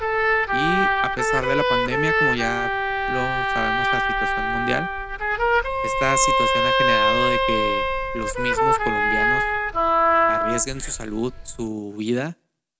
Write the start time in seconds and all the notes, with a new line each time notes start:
0.00 A4
0.47 G4
1.17 A4
1.42 B4
1.90 A4
2.37 G4
5.19 G#4
5.38 A#4
5.64 C5
8.35 B4
8.56 A4
8.78 G#4
9.73 E4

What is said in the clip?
Y a pesar de la pandemia, como ya lo sabemos a situación mundial, esta situación ha generado de que los mismos colombianos arriesguen su salud, su vida,